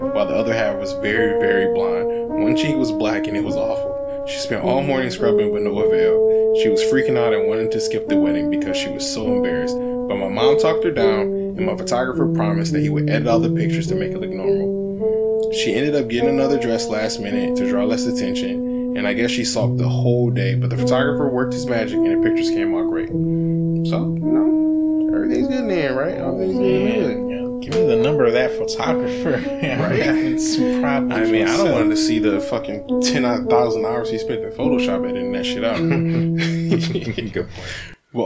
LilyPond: \new Staff \with { instrumentName = "tuba" } { \time 4/4 \tempo 4 = 52 cis'4 ais4 dis'4 cis'4 | fis8 gis8 a2 d'8 cis'8 | b4 a8 g8 fis8 e8 d8 e8 | fis8 g8 a4 ais4 b4~ |
b4 b,4 b4 e'4 | e4 dis'4 cis'4 b4 | a4 b8 cis'8 dis'8 b8 e'8 dis'8 | cis'8 b8 a4 b4 e4 | }